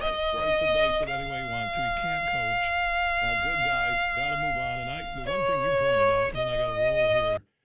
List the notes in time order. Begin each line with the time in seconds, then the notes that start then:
0.00 D#5
1.07 F5
5.26 C#5
6.34 D#5